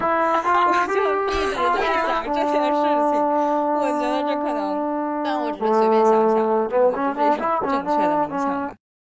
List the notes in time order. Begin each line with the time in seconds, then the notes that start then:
0.00 E4
0.44 F4
0.88 G4
1.57 F4
1.80 E4
2.25 D4
5.59 A3
6.70 B3
6.95 C#4
7.16 D4
7.39 E4
7.63 C#4
7.84 D4
8.29 C#4